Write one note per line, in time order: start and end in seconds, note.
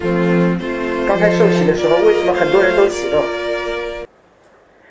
0.00 0.60 F3
0.00 0.57 A3
0.00 0.61 C4
0.00 0.57 F4
0.57 1.14 A3
0.57 1.15 C4
0.57 1.16 F4
0.57 1.75 C5
1.14 1.72 F3
1.14 4.05 F4
1.14 1.75 A4
1.76 2.32 A#3
1.76 2.32 A#4
1.76 2.04 D5
2.04 2.33 D#5
2.32 2.90 A3
2.32 2.89 C5
2.32 2.89 F5
2.89 4.05 A#3
2.89 4.05 A#4
2.89 4.05 D5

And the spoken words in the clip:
刚才受洗的时候，为什么很多人都喜乐？